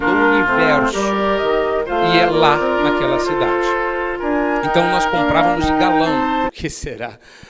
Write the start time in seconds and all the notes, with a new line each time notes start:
0.00 A#3 D4 F4 A#4
0.46 A3 C4 C5
0.92 G3 G4 A#4 D5
1.37 D#3 D#5
1.85 A3 F4 C5 F5
2.31 A#3 A#4 D5
2.59 C4
2.77 D4
3.05 D#4
3.24 F4 A4 C5
4.19 D4 A#4 G#5
4.63 D#4 G5
5.11 A#3 D4 F5
5.57 D#4 G5
6.04 C4 C5 A5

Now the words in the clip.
do universo. E é lá naquela cidade. Então nós comprávamos de galão, por que será?